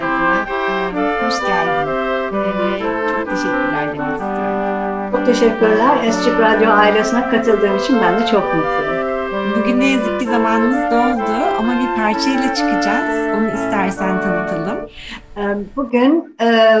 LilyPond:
<<
  \new Staff \with { instrumentName = "flute" } { \time 4/4 \tempo 4 = 129 c''4 g''4 f''4 g''8 f''8 | e''4 d''4 c''4 b'4 | a'4 g'2 b'4 | cis''4 d''4 b'4 e''4~ |
e''4 f''4 g''8 f''8 e''4 | d''2 c''4 f''4 | g''4 a''4. g''8 f''4 | e''2 d''2 | }
  \new Staff \with { instrumentName = "oboe" } { \time 4/4 g'4 c''4 d''2 | c''4 b'4 a'4 g'4~ | g'8 fis'8 d'2 g'4~ | g'4 a'4 g'2 |
c''2 d''4. c''8~ | c''4 b'4 a'4. d''8 | c''2 a'2~ | a'4. g'8 fis'2 | }
  \new Staff \with { instrumentName = "clarinet" } { \time 4/4 e'4 g'4 a'4 g'4~ | g'4. f'8 e'8 dis'16 e'16 d'4~ | d'8 c'8 b2 d'4 | e'4 d'2 c'4 |
g'4 a'4 g'2~ | g'4. f'8 e'4 d'8 ais'8 | a'8 g'8 f'4 e'4 d'4~ | d'4 cis'4 a2 | }
  \new Staff \with { instrumentName = "bassoon" } { \time 4/4 c'4 e'4 d'8 c'8 b4 | c'4 g4 a4 b8 c'8 | d'8 d8 g2. | fis8 e8 fis4 g4 c'4~ |
c'8 b8 a4 b4 c'4 | g2 a4 d'4 | e'4 f'4 cis'4 d'4 | a4 a,4 d2 | }
>>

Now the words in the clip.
adına e, hoş geldin e, ve çok teşekkürler demek istiyorum. Çok teşekkürler. Açık Radyo ailesine katıldığım için ben de çok mutluyum. Bugün ne yazık ki zamanımız doldu ama bir parçayla çıkacağız. Onu istersen tanıtalım. Bugün